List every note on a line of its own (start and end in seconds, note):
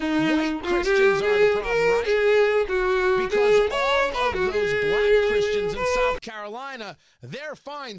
0.00 0.61 D#4
0.64 0.84 F4
0.84 1.21 G4
1.21 1.63 G#4
1.63 2.04 A#4
2.04 2.66 G#4
2.68 3.30 F#4
3.30 3.70 G#4
3.70 4.11 C#5
4.14 4.34 B4
4.34 4.51 F#4
4.51 5.75 G#4
5.75 6.16 B4